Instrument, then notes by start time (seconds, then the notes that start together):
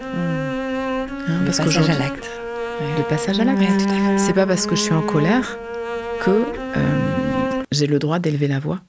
cello
0.00 C4
1.08 C#4
2.18 A#3
3.29 G3
4.34 G#3
5.44 A#3
6.56 C4